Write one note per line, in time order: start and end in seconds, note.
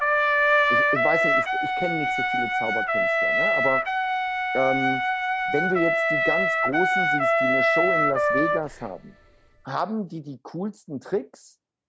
0.00 0.95 D5
0.95 1.43 E5
1.45 2.87 F#5
2.87 3.83 E5
3.85 5.74 F#5
5.74 6.70 E5
6.72 7.19 F#5
7.19 8.14 E5
8.14 8.62 D5